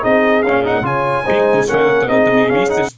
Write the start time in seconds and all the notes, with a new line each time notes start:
0.00 C4 D#4 G#4 D#5
0.42 C#4 F5
0.64 D#4 F#5
0.81 C#3 F4 C#5 G#5
1.24 G#3 D#4 C5
1.67 A#3 C#4 A#4 F#5
2.07 C4 D#4 G#4 D#5
2.48 C#4 F5
2.68 D#4 F#5